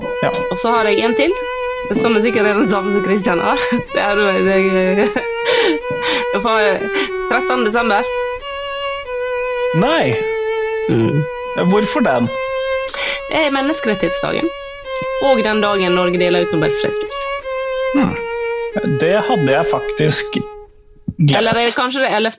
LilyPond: \new Staff \with { instrumentName = "violin" } { \time 4/4 \tempo 4 = 93 b'4 a'4 b'4 a'8 g'8 | fis'4 b'4 cis''4 fis'8 gis'8 | ais'4 b'4 a'8 g'8 fis'4 | b'4 cis''4 b'4. a'8~ |
a'4 b'2 c''4 | cis''2. c''4 | cis''4 gis'4. cis''8 c''4 | ais'4 gis'2. | }